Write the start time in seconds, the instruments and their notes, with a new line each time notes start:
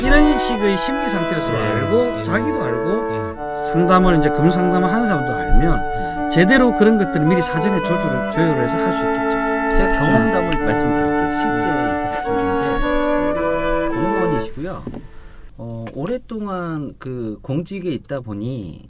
0.00 bassoon D#4, clarinet F#4, oboe B4, flute F#5
0.58 bassoon E4, clarinet E4, flute G#5
1.11 bassoon G#3, flute E5
2.24 bassoon A3, oboe A4, flute C#5
3.34 bassoon D3, clarinet D4, flute F#5
6.14 bassoon D4
6.96 bassoon C#4
7.24 bassoon B3, oboe B4
7.53 bassoon A3
7.80 bassoon G3, flute E5
8.33 bassoon A3, clarinet C#4, oboe A4
10.55 bassoon D3, clarinet D4, flute F#5
11.67 bassoon D4
12.23 bassoon A#3, clarinet C#4, oboe C#5
12.80 bassoon B3, clarinet D4, flute D5
13.34 bassoon E3, clarinet E4, oboe B4
13.91 bassoon A3, oboe A4, flute C#5